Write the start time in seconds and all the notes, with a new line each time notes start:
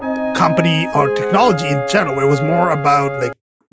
0.00 C4 D#4 D#5 G#5
0.93 G#3 G#4 C5
1.20 F#5
1.43 C#4 C#5 F5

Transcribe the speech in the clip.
company or technology in general. It was more about like